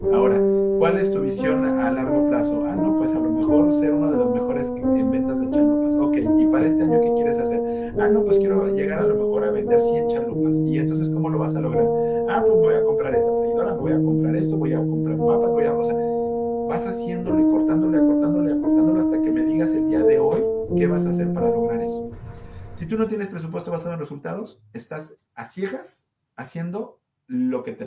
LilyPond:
\new Staff \with { instrumentName = "tuba" } { \time 4/4 \tempo 4 = 87 g2 c'4 d'4 | dis'4 d'4 b4 c'4 | d'4 dis'4 ais4. gis8 | g4 gis4 ais4 dis4~ |
dis4 ais4 a4 ais4 | dis2 ais2~ | ais4 dis'4 d'4 dis'4~ | dis'4 a4 f4 ais4 | }